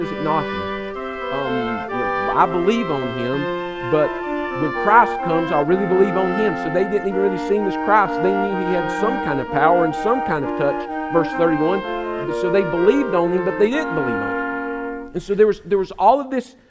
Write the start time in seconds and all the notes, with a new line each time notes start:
0.00 G3 G4 B4 D5
0.94 C4 C5 E5
1.19 B3
1.41 A3 A4 F5
1.86 B3 G4 D5 G5
2.34 C4 C5 E5
2.84 C3
3.31 F3 F4 A5
3.78 F4
3.99 E4
4.22 D4 D5
4.49 C4
4.73 A#3 G5
5.18 C4 E4 C5
5.44 F5
5.65 F3 C4 A4
7.07 A#3 D4 A#4
7.55 D#4 G5
8.01 A#3 D4 F5
8.48 D#3 D#4 G5
8.75 F3
8.97 G3
9.23 D#3
9.45 A#3 D4 F5
9.89 D#4 G5
9.95 D#4
10.40 D4 F4 G#5
10.86 D#4 G5
11.11 D4
11.30 C4 C5
11.58 A#3
11.81 A3 F4 F5
12.03 D#5
12.26 A#3 A#4 D5
12.75 D#3 G4 C5
13.22 F3 F4 A4
13.44 D#4
13.68 A#3 C#4 F4 A#4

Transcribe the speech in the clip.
Is it not him? Um, you know, I believe on him, but when Christ comes, I'll really believe on him. So they didn't even really see him as Christ. They knew he had some kind of power and some kind of touch, verse 31. But, so they believed on him, but they didn't believe on him. And so there was, there was all, of this,